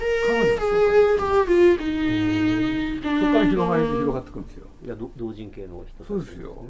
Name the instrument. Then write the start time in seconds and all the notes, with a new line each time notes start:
viola
0.00 A#4
0.58 G#4
1.18 G4
1.47 F4
1.79 D#4
3.03 D4
3.56 A#3